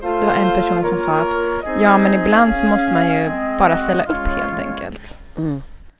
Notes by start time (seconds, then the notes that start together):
0.00 A3 F4 C5 F5
0.82 A#3 A#4 C#5
1.60 C4 D#4 G#4 D#5
2.43 C#4 F5
3.21 C4 D#5
3.27 G#3
3.68 F#4
4.04 C#3 G#3 F4 C#5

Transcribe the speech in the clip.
Det var en person som sa att ja, men ibland så måste man ju bara ställa upp helt enkelt. Mm.